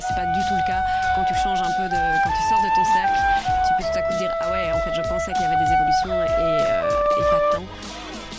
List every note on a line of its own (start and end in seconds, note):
0.00 1.89 F#5
1.89 2.27 G5
2.27 3.02 A5
3.02 3.40 G5
3.42 3.80 F#5
3.81 5.29 E5
5.29 6.04 F#5
6.08 6.82 E5
6.82 7.58 D5